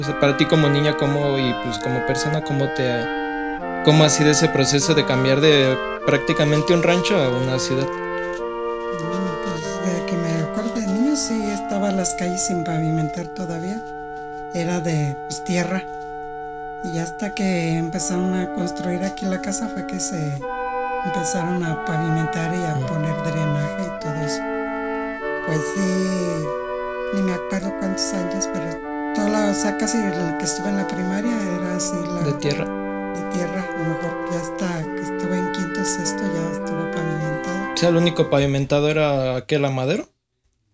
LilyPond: <<
  \new Staff \with { instrumentName = "flute" } { \time 4/4 \tempo 4 = 50 dis''4 f''4 g''4 f''4 | dis''4 d''4 c''4 d''4 | e''4. f''4. fis''4~ | fis''1~ |
fis''4 g''4 fis''4 e''4~ | e''4 d''2 e''4 | fis''2 d''4 b'4 | c''4 a'4 b'4 c''4 | }
  \new Staff \with { instrumentName = "oboe" } { \time 4/4 g'4 c''8 gis'8 ais'4 a'4 | ais'8 c''8 d''8 ais'4 a'8 ais'4~ | ais'4 a'2.~ | a'1~ |
a'4 b'4 fis'4 b'4 | a'2 b'4 a'4~ | a'2. g'4~ | g'4 a'4. g'4. | }
  \new Staff \with { instrumentName = "clarinet" } { \time 4/4 dis'2~ dis'8 d'8 c'4 | g'4 f'2. | g'4 cis'4 d'2~ | d'1~ |
d'1 | cis'4 fis'2 e'4 | d'1 | e'4 d'4. e'16 f'16 e'4 | }
  \new Staff \with { instrumentName = "bassoon" } { \time 4/4 c'8 ais8 gis8 ais8 dis4 f4 | g8 a8 ais4 f4 ais8 a8 | g4 a4 d2~ | d2. d'4 |
cis'4 b4 a4 g4 | a4 d4 b4 cis'4 | d'4 d8 e8 fis4 g4 | e4 fis4 g4 c4 | }
>>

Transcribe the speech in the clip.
O sea, para ti como niña, ¿cómo y pues como persona, cómo te cómo ha sido ese proceso de cambiar de prácticamente un rancho a una ciudad? Mm, pues de que me acuerdo de niño, sí estaba las calles sin pavimentar todavía. Era de pues tierra. Y hasta que empezaron a construir aquí la casa fue que se empezaron a pavimentar y a poner drenaje y todo eso. Pues sí, ni me acuerdo cuántos años, pero toda la, o sea, casi el que estuve en la primaria era así la... De tierra. De tierra, a lo mejor ya hasta que estuve en quinto, sexto, ya estuvo pavimentado. O sea, el único pavimentado era aquel amadero.